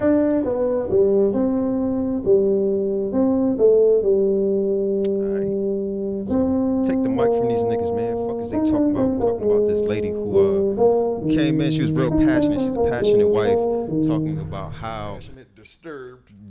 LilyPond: \new Staff \with { instrumentName = "tuba" } { \time 4/4 \tempo 4 = 134 d'4 b4 g4 c'4~ | c'4 g2 c'4 | a4 g2.~ | g2 c'2 |
ais2. dis'8 d'8 | c'8 ais8 gis2 g4 | ais4 dis2 dis'8 d'8 | c'8 ais8 gis4 ais4 dis4 | }